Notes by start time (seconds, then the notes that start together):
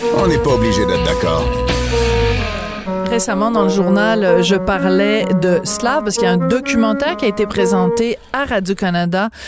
0.00 A#3
0.47 B3
1.89 A#3
2.35 G#3
2.85 F#3
3.26 C#3
3.53 D#3
3.76 F3
4.25 A#3
4.46 F#3
4.73 C#4
5.20 F#3
5.64 G#3
6.15 A#3
6.38 C4
6.61 C#4
7.06 G#3
7.56 A#3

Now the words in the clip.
On n'est pas obligé d'être d'accord. Récemment dans le journal, euh, je parlais de Slav parce qu'il y a un documentaire qui a été présenté à Radio-Canada